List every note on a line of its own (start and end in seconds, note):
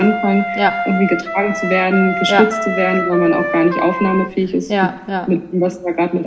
0.00 1.24 F5
1.25 1.87 E5
1.90 2.50 F5
2.50 3.11 E5
3.11 3.70 D5
3.70 4.32 C5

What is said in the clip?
am Anfang ja. irgendwie getragen zu werden, geschützt ja. zu werden, weil man auch gar nicht aufnahmefähig ist, ja, mit was da gerade mit